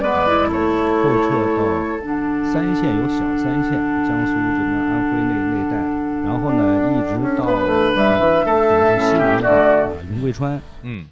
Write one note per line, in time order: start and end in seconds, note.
0.00 0.51 G#3
0.00 0.26 B3
0.00 0.48 B4
0.00 0.50 D5
0.26 2.00 E4
0.48 2.00 A3
0.48 7.42 A4
0.48 2.00 C#5
2.00 6.45 D3
2.00 8.93 D4
2.00 7.95 F#5
6.45 7.19 D4
7.21 7.43 C#4
7.43 7.66 B3
7.43 8.45 B4
7.66 7.90 A3
7.95 8.18 G3
7.95 9.41 E5
8.18 8.43 E3
8.45 8.95 A3
8.45 9.18 A4
8.93 9.44 A2
8.93 9.41 C#4
9.18 9.41 G4
9.41 9.95 D3
9.41 9.90 A3
9.41 9.91 F#4
9.41 9.91 D5